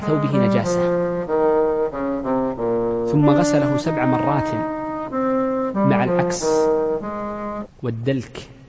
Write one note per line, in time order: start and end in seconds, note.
0.01 0.31 G#3
0.31 0.62 G3
0.62 1.26 F3
1.26 1.90 D#3
1.91 2.22 C#3
2.22 2.54 C3
2.56 3.20 A#2
3.20 3.84 D4
3.84 5.10 D#4
5.10 5.73 C4
5.73 6.05 G3
6.05 6.37 F3
6.39 7.00 D#3
7.00 7.64 G#3